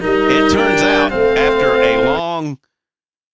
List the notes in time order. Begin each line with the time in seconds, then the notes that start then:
0.00 G3 D#4 A#4 D#5
0.56 D4 G5
1.09 A3 C4 C5 F5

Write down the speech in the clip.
It turns out after a long